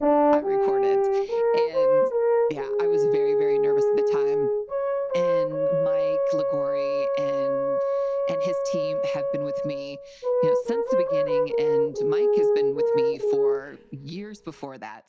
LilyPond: \new Staff \with { instrumentName = "horn" } { \time 4/4 \tempo 4 = 141 d'4 g'2 ais'4 | c''4 ais'4 gis'2~ | gis'2. cis''4 | c''4 cis''2.~ |
cis''1~ | cis''1 | b'4 ais'8 c''8 cis''8 b'8 ais'4 | gis'2 ais'4 gis'4 | }